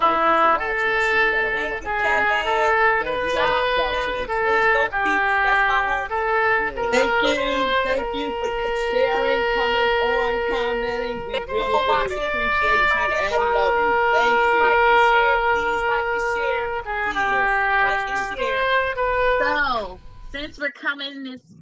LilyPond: \new Staff \with { instrumentName = "oboe" } { \time 4/4 \tempo 4 = 98 e'4 a'2 gis'4 | a'4 b'2 a'4 | g'2 a'4 ais'4 | c''4 ais'2.~ |
ais'2~ ais'8. c''4 d''16~ | d''4.~ d''16 ais'2~ ais'16~ | ais'2.~ ais'8 gis'8 | g'2 c''4 b'4 | }